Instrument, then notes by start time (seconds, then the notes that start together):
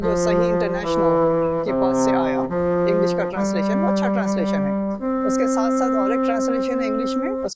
bassoon
0.01 F3
0.82 E3
1.65 C3
2.49 F3
3.35 G3
4.98 C4